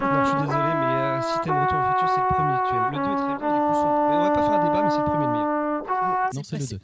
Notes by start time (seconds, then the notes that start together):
0.00 C#4
0.50 E4
1.47 F#4
2.93 C#4
3.40 D4
5.88 F#4